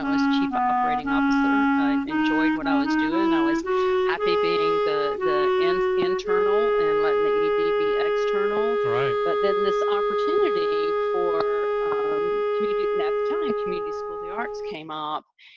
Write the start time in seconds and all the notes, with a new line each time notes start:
0.00 C#4
0.50 B3
1.03 C#4
2.06 D#4
2.61 C#4
2.84 D#4
3.10 E4
3.62 F#4
4.17 G#4
5.17 F#4
6.23 G#4